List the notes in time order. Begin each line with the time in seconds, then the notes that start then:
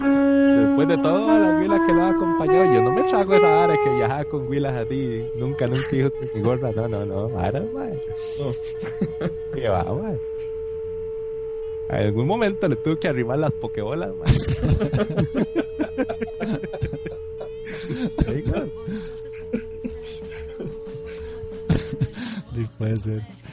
0.00 C#4
1.24 D#4
1.66 E4
2.44 F#4
3.29 G#4
4.11 A4